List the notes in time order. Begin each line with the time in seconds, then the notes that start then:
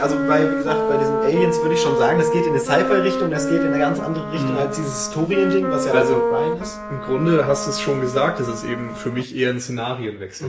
0.00 C#4
0.65 A3
1.33 A#3
2.65 C4
3.31 C#4
3.96 G#3
5.30 C#4
5.60 C4
5.90 A#3
6.59 G#3